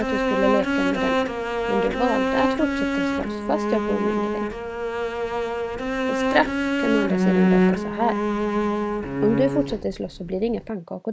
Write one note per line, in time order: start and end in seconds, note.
0.00 0.64 C4
0.64 0.95 C#4
0.95 1.26 C4
1.26 1.91 A#3
1.94 2.58 C4
2.58 3.22 C#4
3.24 4.50 G#3
4.50 5.79 A#3
5.79 6.43 C4
6.45 7.09 C#4
7.09 7.74 F#3
7.74 9.03 G#3
9.04 9.68 C#3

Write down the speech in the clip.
att du skulle leka med den men du valde att fortsätta slåss fast jag påminde dig. Ett straff kan å andra sidan låta så här. Om du fortsätter slåss så blir det inga pannkakor